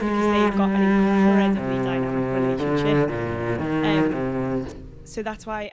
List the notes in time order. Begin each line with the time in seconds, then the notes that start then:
0.00 G#3
0.52 G3
1.56 C3
2.58 D3
3.08 A#2
3.59 D#3
4.12 C3